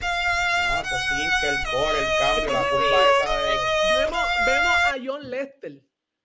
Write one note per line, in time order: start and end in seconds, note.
0.01 0.83 F5
0.83 1.64 F#5
1.64 2.47 D#5
2.48 3.25 C#5
3.25 4.08 D#5
4.13 4.91 F5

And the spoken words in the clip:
No, eso sí, que el core, el cambio, la curva esa de. Vemos, vemos a John Lester